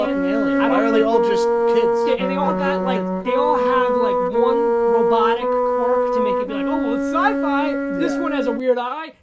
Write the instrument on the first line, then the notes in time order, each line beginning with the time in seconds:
bassoon
0.00 C#4
1.10 A#3
2.18 F#3
3.24 B3
4.31 A#3
5.38 B3
6.46 C#4